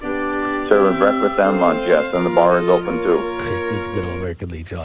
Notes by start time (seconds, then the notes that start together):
0.00 B3 D4 G4 D5
0.71 C4 E5
1.42 A3 C5 F5
2.12 F3 F4 A#4
2.49 A4 D#5
2.82 A#3 A#4 C#5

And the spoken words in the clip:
Serving breakfast and lunch, yes, and the bar is open too. It's good old American Legion.